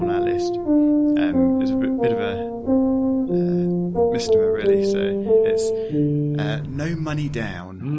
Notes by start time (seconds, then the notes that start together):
0.00 F4
0.65 D4
1.32 C4
1.98 A#3
2.66 C4
3.28 F3
3.94 A#3
4.26 A3
4.62 G3
5.25 A3
5.90 D3